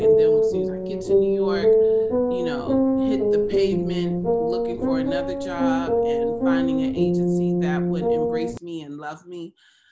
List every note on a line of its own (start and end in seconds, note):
0.00 0.51 A3
0.51 1.05 F#3
1.08 1.60 G3
1.60 2.10 A3
2.10 2.63 B3
2.67 3.19 C4
3.19 3.46 G#3
3.51 3.71 G3
3.71 4.24 F3
4.24 4.77 A#3
4.81 5.05 C4
5.05 5.58 C#4
5.58 5.85 C4
5.87 6.40 A#3
6.40 6.93 C4
6.96 8.00 F3
8.00 8.54 A#3